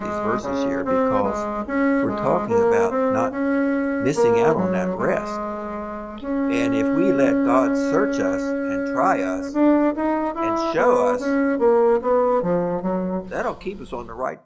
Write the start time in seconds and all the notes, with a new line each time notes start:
0.00 G#3
0.42 C#3
0.84 C4
1.23 G#3
1.67 C#4
2.07 G#3
2.48 A#3
2.89 C4
3.30 C#4
4.15 A#3
4.56 F#3
4.98 G#3
6.21 C#4
9.52 D4
9.95 D#4
10.34 E4
10.76 B3
11.19 C#4
11.58 A#3
12.01 B3
12.42 F3
12.81 F#3